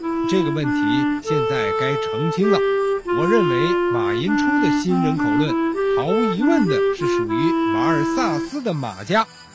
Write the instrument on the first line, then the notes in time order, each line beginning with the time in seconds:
clarinet
0.00 E4
0.60 D4
1.24 A4
2.40 G4
3.05 F4
4.24 D4
4.85 C4
5.15 D4
5.45 E4
5.74 G4
6.06 A4
6.37 D4
6.65 G4
6.98 F4
7.26 E4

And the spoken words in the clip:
这个问题现在该澄清了。我认为马寅初的新人口论，毫无疑问的是属于马尔萨斯的马家。